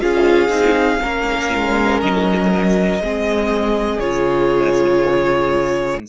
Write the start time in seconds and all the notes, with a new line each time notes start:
0.00 C#4 F4 G#4 F5
0.49 C4 D#4
1.01 A#3 C#4 A#4
1.55 G#3
2.01 F#3 D#5
3.00 G#3 C4 G#4
3.99 C#3 F4 C#5